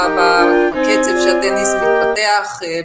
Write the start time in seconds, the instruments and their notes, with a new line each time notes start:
0.00 bassoon D#4, viola G4, horn A#4, clarinet G5
0.36 bassoon D4, viola F4
0.71 bassoon C4, viola D#4, horn C5, clarinet G#5
1.05 viola F4
1.12 horn D5
1.43 viola G4, horn D#5, clarinet G5
1.80 bassoon A#3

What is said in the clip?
ב, בקצב שהטניס מתפתח,